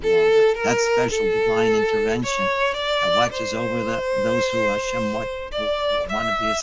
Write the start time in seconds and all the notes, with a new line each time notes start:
0.02 A4
0.54 A#4
1.10 A4
2.23 C#5
2.73 D5
3.31 C5
5.51 D5
6.09 E5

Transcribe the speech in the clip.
longer. That special divine intervention that watches over the those who Hashem what who, who want to be as